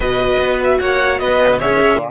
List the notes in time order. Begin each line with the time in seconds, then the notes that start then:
0.00 B2 F#4 B4 D#5
0.38 B3
0.63 E5
0.79 A#3 C#5 F#5
1.18 B3 B4 D#5
1.59 C#4 G#4 C#5 E5